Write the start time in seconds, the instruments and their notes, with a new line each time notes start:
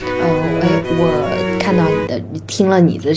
0.00 cello B3, viola D#4, violin F#4 B4
0.41 cello E3, viola E4, violin G#4
0.62 violin A#4 C#5
0.82 cello B2, viola F#4, violin B4 D#5
1.21 cello F#3, violin A#4 C#5
1.46 viola E4
1.64 cello G#3, viola D#4, violin G#4 B4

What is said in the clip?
呃哎，我看到你的，听了你的。